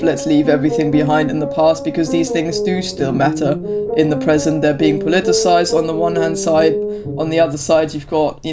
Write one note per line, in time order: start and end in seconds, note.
0.00 0.43 C#4
0.43 0.66 C4
0.68 0.91 A#3
0.91 1.37 C4
1.37 2.05 C#4
2.06 2.26 C4
2.26 2.49 A#3
2.49 2.71 G#3
2.74 2.97 F#3
2.98 3.18 F3
3.18 3.40 D#3
3.40 3.62 F3
3.62 3.85 G#3
3.87 4.08 A#3
4.08 4.31 C4
4.34 4.78 C#4
4.78 5.22 G3
5.22 5.68 A3
5.69 5.91 A#3
5.91 6.12 G#3
6.12 6.56 G3
6.56 7.02 G#3
7.05 7.50 C#3